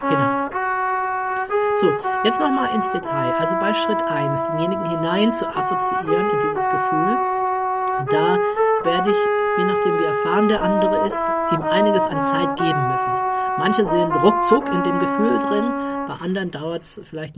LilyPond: \new Staff \with { instrumentName = "trombone" } { \time 4/4 \tempo 4 = 119 cis'4 fis'2 gis'4 | fis'2 e'2~ | e'2. fis'4 | gis'4 fis'2. |
gis'4 a'8 fis'8 gis'2~ | gis'4 dis'4 e'4 dis'4 | cis'4 fis'2~ fis'8 dis'8 | f'4 cis'2. | }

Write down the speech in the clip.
hinaus. So, jetzt nochmal ins Detail. Also bei Schritt 1, denjenigen hinein zu assoziieren in dieses Gefühl. Da werde ich, je nachdem wie erfahren der andere ist, ihm einiges an Zeit geben müssen. Manche sind ruckzuck in dem Gefühl drin, bei anderen dauert es vielleicht